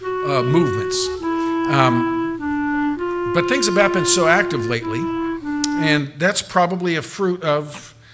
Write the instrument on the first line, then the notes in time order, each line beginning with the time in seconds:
clarinet
0.00 F#4
1.19 E4
2.38 D4
2.96 F4
4.79 E4
5.40 D4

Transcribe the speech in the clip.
uh, movements. Um, but things have not been so active lately, and that's probably a fruit of